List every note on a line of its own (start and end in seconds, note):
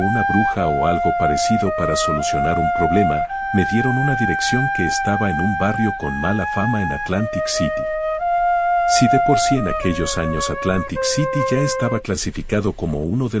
0.00 0.55 G5
0.56 1.65 F5
1.65 2.18 D#5
2.18 3.27 F5
3.27 5.99 G5
5.99 7.08 G#5
7.10 8.18 D#5
8.18 9.55 F5
9.55 9.81 D#5
9.81 10.90 C#5
10.94 12.03 C5